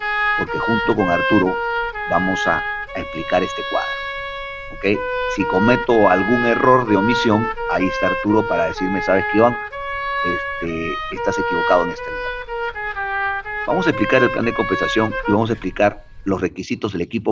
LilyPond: \new Staff \with { instrumentName = "oboe" } { \time 4/4 \tempo 4 = 125 gis'4 ais'4 c''4 ais'4 | gis'2 cis''2~ | cis''2~ cis''16 b'4 ais'8.~ | ais'16 gis'2 ais'4 a'8 ais'16~ |
ais'16 c''4 ais'4 gis'4.~ gis'16~ | gis'16 cis''2 dis''4 ais'8.~ | ais'4 b'4 ais'8 gis'8 g'4 | gis'8 ais'8 c''4 cis''4. c''16 ais'16 | }